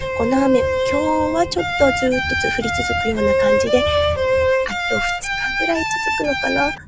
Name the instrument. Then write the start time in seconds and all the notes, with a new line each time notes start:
violin
0.00 C5
1.58 F5
2.11 G5
2.61 F5
3.15 C5
3.66 D5
4.15 C5
4.68 F5
5.22 G5
5.74 A5
6.23 G5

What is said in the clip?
この雨、今日はちょっとずっと降り続くような感じで、あと2日ぐらい続くのかな。